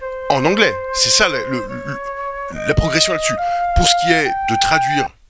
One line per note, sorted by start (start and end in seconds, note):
0.00 1.68 C5
1.68 2.53 C#5
2.54 3.37 D#5
3.37 4.21 F5
4.22 5.07 G5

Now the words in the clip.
en anglais. C'est ça la progression là-dessus. Pour ce qui est de traduire